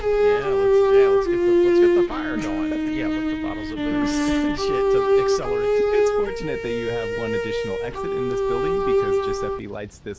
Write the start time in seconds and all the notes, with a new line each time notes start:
0.00 G#4
0.42 G4
1.25 F4
2.09 D#4
3.76 D4
4.57 G4
5.42 G#4
6.25 A#4
7.94 G4